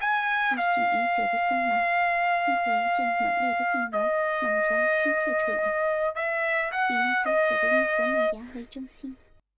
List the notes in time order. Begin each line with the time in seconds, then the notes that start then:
0.00 G#5
0.57 F5
3.92 D#5
6.15 E5
6.71 F#5
7.25 D#5